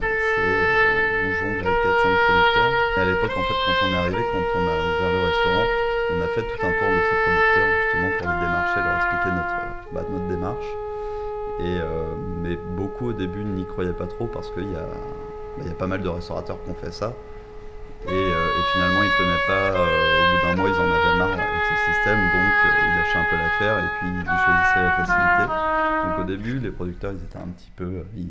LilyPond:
\new Staff \with { instrumentName = "oboe" } { \time 4/4 \tempo 4 = 73 a'2 ais'2 | c''4 ais'2. | a'2 f'2 | gis'1~ |
gis'1~ | gis'2 cis''2 | c''4 ais'4 gis'2~ | gis'4. fis'4 f'8 dis'4 | }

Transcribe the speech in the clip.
c'est euh, on jongle avec 4-5 producteurs. Et à l'époque, en fait, quand on est arrivé, quand on a ouvert le restaurant, on a fait tout un tour de ces producteurs justement pour les démarcher, leur expliquer notre, bah, démarche. Euh, mais beaucoup au début n'y croyaient pas trop parce qu'il y, bah, y a pas mal de restaurateurs qui ont fait ça. Euh, et, finalement, ils tenaient pas. Euh, au bout d'un mois, ils en avaient marre avec ce système, donc euh, ils lâchaient un peu l'affaire et puis ils choisissaient la facilité. Donc au début, les producteurs, ils étaient un petit peu,